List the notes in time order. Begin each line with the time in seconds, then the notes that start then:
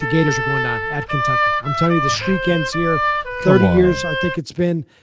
0.00 A4
1.08 D5
1.65 E5
1.89 D5
2.20 C5
2.71 D5
3.25 B4
3.83 C5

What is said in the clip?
The Gators are going down at Kentucky. I'm telling you, the streak ends here. Thirty years, I think it's been.